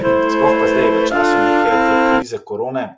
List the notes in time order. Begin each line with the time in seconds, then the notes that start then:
0.00 A3 E4 C5
0.56 B4
1.10 D4 F4 A4 F5
1.67 C4 E4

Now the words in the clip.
sploh pa zdaj, v času neke te krize korone,